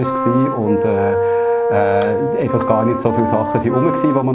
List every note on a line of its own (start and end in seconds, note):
0.00 0.61 C4
0.64 2.45 A#3
2.45 3.05 C4
3.05 3.66 D4
3.66 4.24 C4